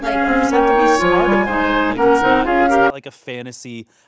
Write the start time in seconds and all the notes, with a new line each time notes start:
0.00 C#4 G#4 F5
0.26 C4
0.50 A#3 C#5 G5
0.74 D#4
0.97 F3 F4 G#5
1.25 G3
1.45 G#3 D#4 C5
1.95 A#3 C#4 A#4 F#5
2.21 C4 D#4
2.44 C#4 F4 G#4 F5
2.69 G4 A#4